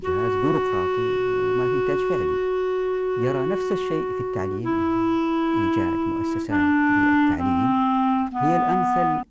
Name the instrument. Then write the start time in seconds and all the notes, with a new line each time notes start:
clarinet
0.02 F#4
4.62 E4
6.48 D4
7.37 C4
8.31 B3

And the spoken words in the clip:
جهاز بيروقراطي وما في إنتاج فعلي. يرى نفس الشيء في التعليم أنه إيجاد مؤسسات للتعليم. هي الأمثل